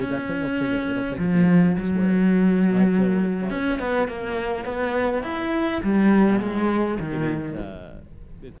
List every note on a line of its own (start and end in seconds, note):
0.00 1.17 C#4
1.18 1.76 F3
1.77 3.50 F#3
3.50 3.79 C#4
3.79 4.08 B3
4.08 4.64 A#3
4.64 5.23 B3
5.23 5.81 E4
5.83 6.39 G3
6.39 6.97 G#3
6.99 7.57 D#3